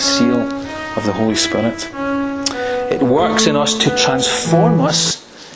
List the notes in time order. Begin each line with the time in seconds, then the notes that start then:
0.00 C#4
0.65 D#4
1.29 E4
1.92 C#4
2.52 B3
3.19 A3
3.83 B3
4.45 E3